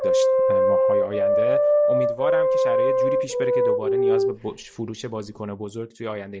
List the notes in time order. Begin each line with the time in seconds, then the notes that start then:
0.00 C5
1.10 D5
2.17 C5
3.29 B4
3.81 G4